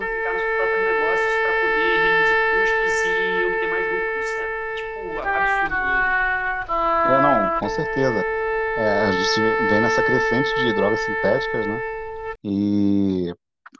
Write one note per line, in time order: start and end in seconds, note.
0.00 5.22 A4
5.23 5.69 G4
5.69 6.65 F#4
6.67 7.62 E4
7.63 12.35 A4